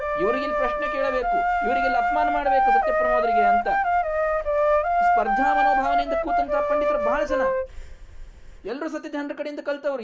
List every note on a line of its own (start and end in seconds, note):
0.00 1.21 D5
1.21 2.42 F5
2.44 2.82 G5
2.82 3.22 D#5
3.22 3.62 F5
3.64 3.84 G5
3.84 4.02 F5
4.02 4.43 D#5
4.44 4.83 D5
4.83 5.23 F5
5.24 5.84 G5
5.84 6.04 F5
6.05 6.25 E5
6.26 6.46 F5
6.47 7.28 D5
7.28 7.68 C5